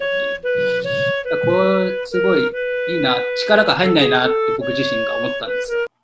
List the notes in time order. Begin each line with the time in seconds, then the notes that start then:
0.00 C#5
0.43 B4
0.84 C#5
1.24 B4
2.11 A#4
2.52 B4
3.82 A4
3.97 G#4
4.21 A4
4.60 C#5
5.46 B4
5.68 A#4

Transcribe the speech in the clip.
いう。だこう、すごいいいな、力が入んないなって僕自身が思ったんですよ。